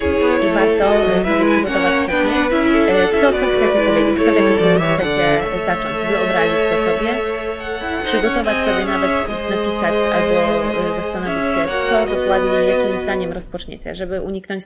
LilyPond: <<
  \new Staff \with { instrumentName = "violin" } { \time 4/4 \tempo 4 = 144 cis''2 dis''4 e''8 gis''8 | fis''4 g''8 fis''8 e''4 fis''8 e''8 | d''2 cis''4 d''8 e''8 | fis''4 e''2.~ |
e''2~ e''16 fis''4.~ fis''16~ | fis''16 gis''8 fis''8 e''4 dis''4.~ dis''16~ | dis''2. e''4 | fis''4 dis''2. | }
  \new Staff \with { instrumentName = "violin" } { \time 4/4 gis'4 a'2 b'4 | cis''4 b'4. a'4. | b'2 a'4. cis''8 | d''4 cis''2.~ |
cis''2.~ cis''16 c''8 cis''16~ | cis''16 dis''4 cis''4 c''4.~ c''16~ | c''2. cis''4~ | cis''4 b'2. | }
  \new Staff \with { instrumentName = "viola" } { \time 4/4 e'2 fis'4 e'4 | cis'4 d'4 e'4 d'8 e'16 fis'16~ | fis'4 e'2 fis'8 g'8 | a'1~ |
a'1~ | a'16 gis'2.~ gis'8.~ | gis'1 | fis'1 | }
  \new Staff \with { instrumentName = "cello" } { \time 4/4 cis'8 b8 a4 gis8 fis8 gis4 | ais4 b4 cis'4 d'8 cis'8 | b8 a8 gis4 a8 g8 f8 e8 | d4 a2.~ |
a2~ a8. e'8 dis'8 cis'16~ | cis'16 c'4 cis'4 gis4.~ gis16~ | gis2. cis'4 | ais4 b2. | }
>>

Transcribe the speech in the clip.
i warto e, sobie przygotować wcześniej e, to, co chcecie powiedzieć, to w jaki sposób chcecie zacząć, wyobrazić to sobie, przygotować sobie nawet, napisać albo e, zastanowić się, co dokładnie, jakim zdaniem rozpoczniecie, żeby uniknąć